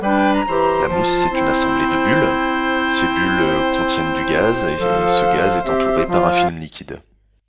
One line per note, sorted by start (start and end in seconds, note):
0.00 0.43 G3
0.00 0.47 D4
0.00 0.45 B4
0.00 0.33 G5
0.33 0.87 A#5
0.46 0.87 E3
0.46 0.90 G4
0.46 6.49 C5
0.87 1.29 F3
0.87 1.30 F4
0.87 1.33 A5
1.29 4.75 C4
1.29 4.75 E4
1.29 4.79 G5
4.77 5.63 F3
4.77 5.64 A4
4.77 5.63 F5
5.63 6.06 C4
5.63 6.07 G4
5.63 6.06 E5
6.07 6.49 F3
6.07 6.49 F4
6.07 6.49 F5